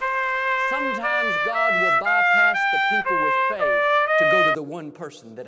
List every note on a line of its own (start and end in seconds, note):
0.00 1.02 C5
1.02 1.53 D5
1.53 2.04 E5
2.04 2.54 F5
2.54 3.05 G5
3.05 3.56 C5
3.59 4.07 D5
4.07 4.55 D#5